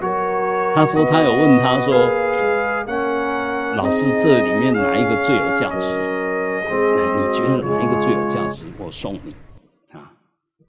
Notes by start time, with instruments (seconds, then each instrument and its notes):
0.00 tuba F#3, trombone F#4, horn A#4, trumpet C#5
0.95 tuba B3, horn B4, trumpet D#5
1.90 tuba A#3, trombone G#4, trumpet F5
2.38 tuba G#3
2.86 tuba A#3, trombone C#4, horn A#4, trumpet F#5
3.80 tuba C4, trombone D#4, horn G#4, trumpet D#5
4.74 trombone C#4, tuba C#4, trumpet F5
5.70 tuba F#3, horn A#4, trumpet D#5
6.65 tuba G#3, trombone C4, horn G#4
7.14 horn F#4
7.60 tuba C#3, trombone G#3, horn F4, trumpet C#5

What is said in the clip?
他说他有问他说：“老师，这里面哪一个最有价值？啊，来，你觉得哪一个最有价值？我送你。”